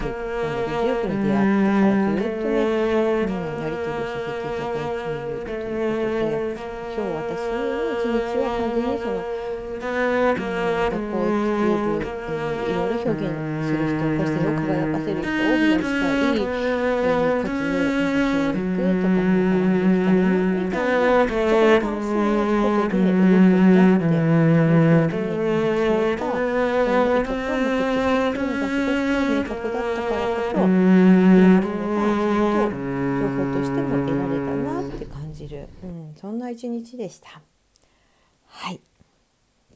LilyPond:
\new Staff \with { instrumentName = "cello" } { \time 4/4 \tempo 4 = 55 ais4 g4 a4 ais4~ | ais4 a4 ais2~ | ais4 b8 ais8 gis4 ais4 | dis2 dis'8 cis'8 b4 |
cis'4 fis2 b8 a8 | gis4 fis4 e4 a4 | b4 c'4 cis'4 ais4 | fis4 gis4 cis2 | }